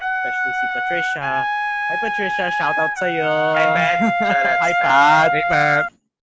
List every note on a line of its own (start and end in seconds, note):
0.00 1.18 F#5
1.21 2.96 G#5
2.96 3.54 F#5
3.54 5.89 F5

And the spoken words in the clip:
especially si Patricia. Hi Patricia, shout out to you. Hi, Pat. Shout out, Hi Pat. Pat. Hey, Pat.